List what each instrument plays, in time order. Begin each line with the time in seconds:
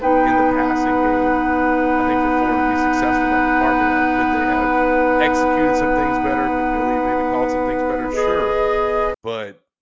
0.00 bassoon B3, clarinet D#4, oboe B4, flute G5
0.55 flute F#5
8.12 clarinet G#4, flute D#5